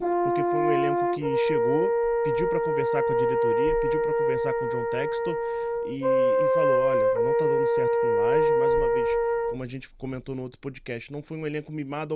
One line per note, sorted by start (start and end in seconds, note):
0.00 1.20 F4
1.21 6.01 A#4
6.01 7.16 C5
7.16 9.56 A#4